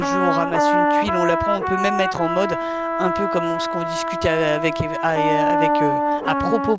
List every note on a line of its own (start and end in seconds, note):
0.00 0.53 C#4
0.54 1.06 D4
1.06 1.60 E4
1.61 2.15 F#4
2.16 5.14 E4
5.14 6.22 D4
6.23 6.76 C#4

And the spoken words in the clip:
jeu, on ramasse une tuile, on la prend, on peut même mettre en mode un peu comme ce qu'on discutait avec, avec, euh, à propos